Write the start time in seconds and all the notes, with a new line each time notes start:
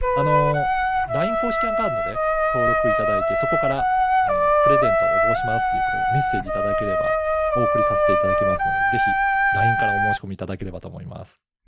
0.01 B4
0.53 F#5
1.07 E5
2.13 D#5
3.20 E5
3.75 F#5
4.28 D5
4.82 E5
5.34 F#5
6.45 D#5
7.50 D5
8.57 G5